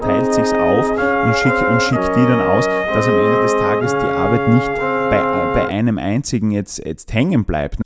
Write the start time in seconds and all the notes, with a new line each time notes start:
0.00 C4 D#4 G#4 D#5
0.97 C#4 F5
1.46 C4
1.91 F#3 C#4 A#4 D#5
2.87 G#3 C4 G#4
3.81 C#3 C#4 F5
4.80 C4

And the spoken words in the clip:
teilt sich's auf und schickt, und schickt die dann aus, dass am Ende des Tages die Arbeit nicht bei, bei einem einzigen jetzt, jetzt hängen bleibt.